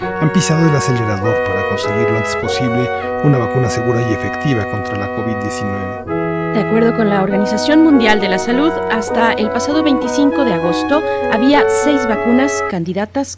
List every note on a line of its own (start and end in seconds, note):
0.00 1.20 F#3
0.00 1.80 F#4
0.00 1.20 A#4
0.00 1.23 C#5
1.20 1.48 B3
1.20 2.41 B4
1.20 1.82 D#5
1.48 1.78 A#3
1.82 2.43 G#3
1.82 2.43 G#4
1.82 2.43 E5
2.42 3.01 A#3
2.42 6.06 F#4
2.42 3.03 C#5
2.42 3.01 F#5
3.01 6.04 B3
3.01 7.87 B4
3.01 6.04 D#5
6.05 7.26 E3
6.05 7.28 G#4
6.05 7.28 E5
7.28 7.90 B3
7.28 7.88 D#4
7.28 10.30 F#5
7.87 8.48 A#3
7.87 8.18 C#4
7.87 8.47 F#4
8.18 8.46 D#4
8.46 9.09 F#3
8.46 9.07 E4
8.46 9.06 A#4
9.06 9.39 B3
9.06 9.39 D#4
9.06 10.88 B4
9.39 9.69 C#4
9.39 9.71 E4
9.71 9.99 D#4
9.71 10.02 F#4
9.99 10.29 B3
9.99 10.32 D#4
10.29 10.59 E4
10.29 10.61 E4
10.29 11.52 G#5
10.59 10.90 D#4
10.59 10.91 F#4
10.91 11.20 C#4
10.91 11.52 G#4
10.91 12.71 C#5
11.20 11.51 B3
11.52 11.81 A3
11.52 12.13 A4
11.52 12.11 F#5
11.81 12.11 B3
12.11 12.71 C#4
12.11 12.71 G#4
12.11 12.71 E5